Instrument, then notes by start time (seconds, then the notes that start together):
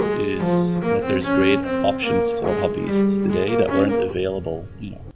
double bass
0.00 G#3
0.40 F3
0.82 A#3
1.01 C4
1.23 C#4
1.63 C4
2.03 A#3
2.47 G#3
2.87 G3
3.29 G#3
3.47 A#3
3.69 C#4
3.88 A#3